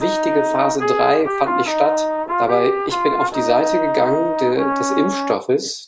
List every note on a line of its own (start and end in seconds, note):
0.00 0.80 D#4
0.80 1.21 G#4
1.25 1.46 G4
1.46 1.66 F4
1.66 2.28 D#4
2.28 2.48 F4
2.48 2.89 G4
2.90 3.32 F4
3.32 4.56 D#4
4.56 5.36 C#4